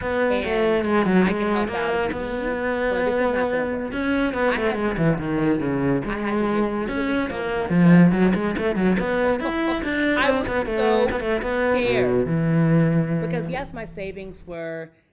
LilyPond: \new Staff \with { instrumentName = "cello" } { \time 4/4 \tempo 4 = 142 b4 a4 gis8 fis8 gis4 | ais4 b2.~ | b4~ b16 cis'4 b8 a8 gis8 e16~ | e16 dis4 cis4 gis4.~ gis16~ |
gis16 cis'4 ais4 f4 fis8 gis16~ | gis16 a8 fis8 b4 e'4 d'8.~ | d'16 c'8 b8 a4 b16 a8 b4 | b,4 e2. | }